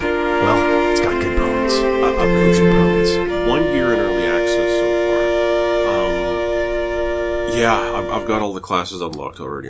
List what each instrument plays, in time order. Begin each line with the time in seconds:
0.00 cello A#3, viola D4, violin F4 A#4
1.09 cello A3, viola C4, violin C5
1.66 violin G4
2.16 cello F3, viola F4, violin A4
3.26 cello A#3, violin A#4 D5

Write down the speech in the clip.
well, it's got good bones. Uh, Got real good bones. One year in early access so far. Um, yeah, I've, I've got all the classes unlocked already.